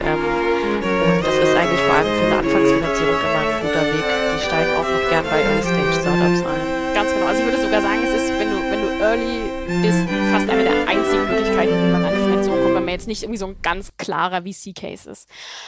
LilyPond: <<
  \new Staff \with { instrumentName = "violin" } { \time 4/4 \tempo 4 = 149 ais'2 cis''4 dis''4 | e''4 dis''4 cis''4 e''4~ | e''4 fis''2 g''4 | e''4 f''4 g''4 a''4 |
g''1~ | g''1 | a''4 g''4 f''4 e''4~ | e''4 d''2 c''4 | }
  \new Staff \with { instrumentName = "violin" } { \time 4/4 f'2 ais'4 c''4 | cis''4 c''4 gis'4 cis''4~ | cis''4 d''2. | c''1~ |
c''1~ | c''1~ | c''4 b'4 a'4 g'4 | a'2 g'2 | }
  \new Staff \with { instrumentName = "viola" } { \time 4/4 cis'2. fis'4 | gis'4. fis'8 e'4 gis'4 | a'2. g'4~ | g'4 a'4 g'4 f'4 |
e'1~ | e'1 | f'8 e'8 d'4 c'8 d'8 e'8 d'8 | c'2 b4 e'4 | }
  \new Staff \with { instrumentName = "cello" } { \time 4/4 ais4. gis8 fis8 f8 dis4 | cis4 gis,4 cis4 cis'4 | a4 d'4 c'4 b4 | c'8 b8 a8 g8 f8 e8 f4 |
c'1~ | c'1 | f4 g4 a8 b8 c'8 b8 | a8 g8 f4 g4 c4 | }
>>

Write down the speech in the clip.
Ähm, und das ist eigentlich vor allem für eine Anfangsfinanzierung immer ein guter Weg. Die steigen auch noch gern bei Early Stage Startups ein. Ganz genau. Also ich würde sogar sagen, es ist, wenn du, wenn du Early bist, fast eine der einzigen Möglichkeiten, wie man an eine Finanzierung kommt, weil man jetzt nicht irgendwie so ein ganz klarer VC-Case ist.